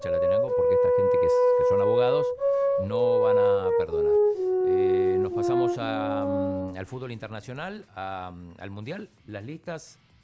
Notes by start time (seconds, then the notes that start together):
0.00 C#5
0.47 B4
2.38 C#5
2.89 B4
3.62 A#4
3.88 G#4
4.34 F#4
5.30 F4
5.79 C#4